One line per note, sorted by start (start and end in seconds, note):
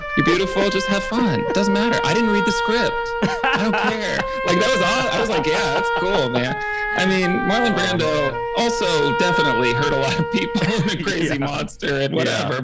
0.00 0.38 D5
0.39 1.13 C5
1.13 4.17 A#4
4.19 5.31 C5
5.31 6.45 A#4
6.46 7.21 G#4
7.21 7.97 G4
8.00 8.32 C5
8.32 10.97 A#4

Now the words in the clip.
you're beautiful, just have fun. It doesn't matter. I didn't read the script. I don't care. Like that was all I was like, yeah, that's cool, man. I mean, Marlon oh, Brando man. also definitely hurt a lot of people in a crazy yeah. monster and whatever, yeah.